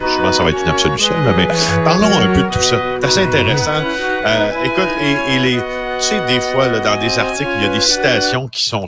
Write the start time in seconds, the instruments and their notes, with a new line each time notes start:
0.00 cello B3, saxophone D#4, clarinet F#4, oboe B4
0.49 cello A#3, saxophone C#4, oboe C#5
0.98 cello G#3, saxophone G#4, clarinet B4, oboe D#5
1.26 cello F#3
1.49 cello E3, oboe C#5
1.99 cello F#3, saxophone F#4, clarinet A#4
2.47 cello B2, clarinet B4, oboe D#5
3.00 saxophone D#4, clarinet F#4, oboe B4
3.49 cello B3, clarinet B4, oboe F#5
3.76 cello C#4, saxophone E4
3.97 cello D#4, saxophone F#4
4.25 cello B3, saxophone D#4
4.49 saxophone E4, cello E4, oboe G#5
4.75 cello D#4
4.99 cello C#4, clarinet C#5
5.25 cello B3
5.48 saxophone F#4, clarinet D#5, oboe F#5
6.87 oboe G#5
7.00 cello C4
7.35 cello C#4, saxophone F4, clarinet C#5
7.61 clarinet B4
7.87 cello D4, saxophone F#4, oboe F#5